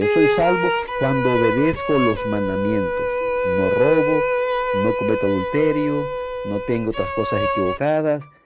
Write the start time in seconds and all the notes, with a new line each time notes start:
0.00 G#4
0.41 A#4
0.87 B4
1.75 C#5
2.15 B4
6.93 C#5